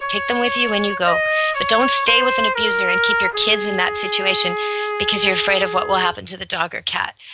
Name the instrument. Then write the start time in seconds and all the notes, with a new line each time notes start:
trumpet
0.00 C#5
1.04 D#5
1.54 C#5
2.06 C5
2.54 A#4
3.33 G#4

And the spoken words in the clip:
Take them with you when you go. But don't stay with an abuser and keep your kids in that situation because you're afraid of what will happen to the dog or cat.